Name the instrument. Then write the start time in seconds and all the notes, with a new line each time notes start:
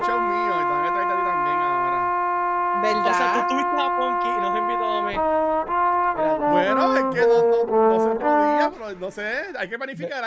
trombone
0.00 F4
5.15 D#4
5.66 F4
6.16 D#4
6.40 D4
6.65 C4
7.16 A#3
7.69 A3
8.21 D4